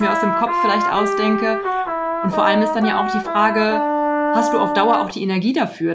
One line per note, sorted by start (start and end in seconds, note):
0.00 0.46 E4
0.47 0.93 F4
0.95 1.64 G4
1.64 1.86 F#4
1.86 2.31 E4
2.31 2.78 D#4
2.81 3.25 F#4
3.25 3.69 E4
3.69 5.08 D4